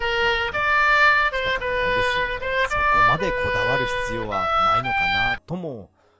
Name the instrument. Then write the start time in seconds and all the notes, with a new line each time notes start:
oboe
0.00 A#4
0.53 D5
1.31 C5
1.60 B4
2.40 C5
2.69 D5
3.18 B4
4.30 E5
4.83 G5